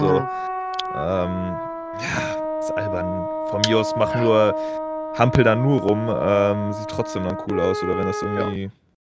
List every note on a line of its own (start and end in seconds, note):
0.00 1.07 F#4
1.07 2.12 E4
2.12 7.48 D#4
7.49 8.54 G#4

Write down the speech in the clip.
so. Ähm, ja, ist albern. Von mir aus mach ja. nur, hampel da nur rum, ähm, sieht trotzdem dann cool aus. Oder wenn das irgendwie ja.